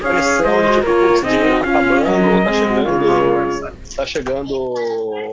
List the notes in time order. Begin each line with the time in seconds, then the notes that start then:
0.00 C#4 G#4 C#5 F5
0.43 G#3 C5 D#5
0.64 F#4
0.81 A#3 F4 A#4 C#5
1.22 C4 D#4 G#4 D#5
1.42 F#4
1.62 C#4 F4 F5
2.04 F#3 A#4 D#5
2.44 G#3 C4 G#4
2.65 F#4
2.84 C#3 G#3 F4 C#5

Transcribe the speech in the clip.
pressão de tipo, putz, o dinheiro está acabando ou está chegando, tá chegando